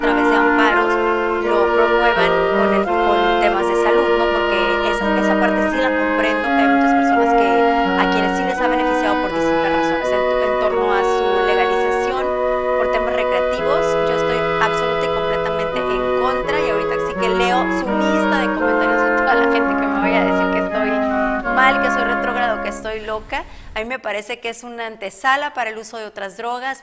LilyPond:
<<
  \new Staff \with { instrumentName = "flute" } { \time 4/4 \tempo 4 = 84 ais'4 c''4 d''4 dis''4 | f''4 d''2 dis''4 | c''4 f''2 fis''4~ | fis''4 gis''4 dis''4 fis''4~ |
fis''4 dis''2 e''4~ | e''2 dis''4 cis''4~ | cis''4 dis''8 cis''8 c''4 cis''4 | dis''2 cis''2 | }
  \new Staff \with { instrumentName = "oboe" } { \time 4/4 f'2 ais'2 | c''4 ais'2. | gis'2 ais'2 | b'2. cis''4~ |
cis''4 b'2.~ | b'1 | ais'8 gis'8 ais'4 f'2 | ais'4 gis'8 fis'8 f'2 | }
  \new Staff \with { instrumentName = "clarinet" } { \time 4/4 d'4 f'2 g'4 | f'2. dis'4~ | dis'4 cis'2. | dis'4 e'4 fis'2~ |
fis'2. gis'4~ | gis'2 fis'4 gis'4 | fis'8 e'8 dis'2 cis'4~ | cis'4 c'4 gis2 | }
  \new Staff \with { instrumentName = "bassoon" } { \time 4/4 ais4 a4 ais4 f8 g8 | a4 ais4 gis4 g4 | gis4 cis'4 ais4 fis4 | b4 e4 b4 ais4~ |
ais4 b2 e4~ | e2 b,4 e4 | fis4 g4 a4 ais8 gis8 | fis4 gis4 cis2 | }
>>